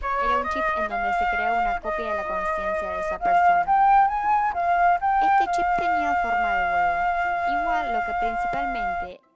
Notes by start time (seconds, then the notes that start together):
0.02 C#5
0.43 D#5
0.90 F5
1.82 D#5
3.19 F5
3.65 G5
4.07 G#5
4.53 F5
5.00 G5
5.45 F5